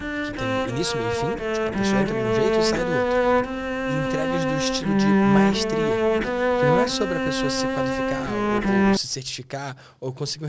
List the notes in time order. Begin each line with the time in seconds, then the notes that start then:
0.00 D4
0.36 C4
0.69 A#3
1.38 A3
1.74 G3
2.06 A3
2.77 B3
3.44 C4
4.84 G3
5.52 A3
6.24 B3
6.87 C4
8.27 G#3
8.64 G3